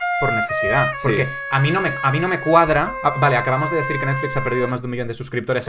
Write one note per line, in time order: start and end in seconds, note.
0.00 0.48 F5
0.48 0.92 D#5
0.92 2.83 C#5
2.85 4.74 C5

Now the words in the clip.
por necesidad. Sí. Porque a, mí no me, a mí no me cuadra. ah, vale, acabamos de decir que Netflix ha perdido más de un millón de suscriptores